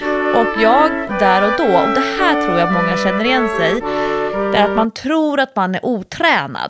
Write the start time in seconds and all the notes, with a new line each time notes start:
0.00 D4 F#4 A4 D5
0.51 C#4 E4 E5
1.06 B3 B4 D5 G5
1.59 C#4 A4 E5
2.16 D4 D5 F#5
2.69 G3 B4 E5
3.22 A3 A4 C#5
3.52 G4
3.79 D3 F#4 A4 D5
4.31 G3 G4 A#4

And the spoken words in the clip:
Och jag där och då, och det här tror jag många känner igen sig, det är att man tror att man är otränad.